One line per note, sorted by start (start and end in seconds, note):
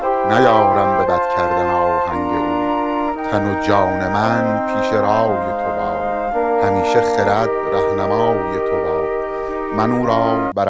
0.00 1.05 E4
0.00 1.06 G4
0.00 2.10 C5
0.00 1.06 G5
1.06 2.11 F4
1.06 3.14 F4
1.06 2.10 A5
2.10 3.15 D4
2.10 4.20 A#4
2.10 3.16 A#5
3.14 6.30 D#4
3.14 4.20 D#4
3.14 5.27 G5
4.21 5.27 C4
4.21 6.32 C5
5.27 6.32 G#3
5.27 7.37 F5
6.31 7.36 A#3
6.31 7.36 D4
6.31 10.52 A#4
7.36 9.46 D#3
7.36 10.00 G4
7.36 10.52 D#5
9.47 9.99 D#4
10.01 10.52 C#4
10.01 10.52 F4